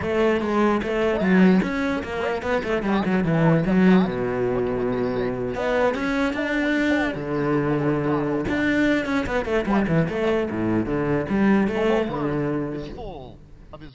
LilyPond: \new Staff \with { instrumentName = "cello" } { \time 4/4 \tempo 4 = 149 a4 gis4 a4 fis4 | cis'4 ais4 b8 a8 g8 fis8 | e4 fis4 b,2~ | b,4.~ b,16 b4 cis'4 d'16~ |
d'4.~ d'16 d2~ d16~ | d4 d'4. cis'8 b8 a8 | g8 e8 a4 a,4 d4 | g4 a4 d2 | }